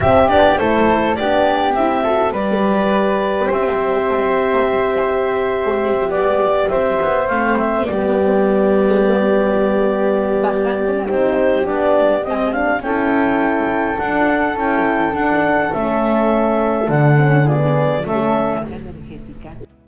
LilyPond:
<<
  \new Staff \with { instrumentName = "clarinet" } { \time 4/4 \tempo 4 = 103 e''8 d''8 c''4 d''4 e''4 | d''2 e''2~ | e''2~ e''8 d''4 e''8~ | e''8 f''8 e''8 d''2~ d''8~ |
d''2. c''4 | d''4 dis''8 f''8 g''2 | fis''4 g''4 fis''4 e''4~ | e''4 fis''4 d''4 e''4 | }
  \new Staff \with { instrumentName = "flute" } { \time 4/4 g'4 a'4 g'4. a'8 | b'2 c''2~ | c''2~ c''8 d''4 c''8~ | c''4. g'2~ g'8~ |
g'1~ | g'2 a'2~ | a'1~ | a'2 gis'4 a'4 | }
  \new Staff \with { instrumentName = "horn" } { \time 4/4 c'8 d'8 e'4 d'4 e'8 fis'8 | g'1~ | g'1~ | g'8 c'4 b2~ b8~ |
b2. dis'4 | d'4 c'8 d'8 e'2 | d'4 e'4 d'4 cis'4~ | cis'4 d'8 cis'8 b4 cis'4 | }
  \new Staff \with { instrumentName = "double bass" } { \time 4/4 c'8 b8 a4 b4 c'4 | g2 c'2~ | c'2~ c'8 b4 c'8 | b8 a4 g2~ g8~ |
g2. c'4 | b4 c'4 cis'2 | d'4 cis'4 d'4 a4~ | a4 d2 a4 | }
>>